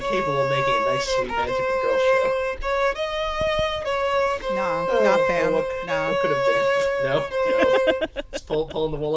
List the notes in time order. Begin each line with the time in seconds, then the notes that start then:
0.00 C#5
1.06 C5
1.28 A#4
1.46 C5
2.61 C#5
2.95 D#5
3.84 C#5
4.41 C5
5.87 C#5
7.30 C5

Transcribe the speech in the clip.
capable of making a nice, sweet magical girl show. Nah, Oh, not oh, fam. what, nah. what could have been? No, no. just pull, pulling the wool